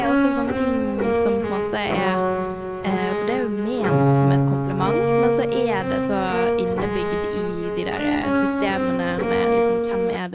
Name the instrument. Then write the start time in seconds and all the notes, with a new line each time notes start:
double bass
0.00 C#4
0.50 C4
1.02 A#3
1.43 G#3
1.94 F#3
2.89 G#3
3.87 C#3
4.83 A#3
5.79 C4
6.29 A#3
6.80 G#3
7.98 D4
8.22 C#4
8.71 C4
9.21 A#3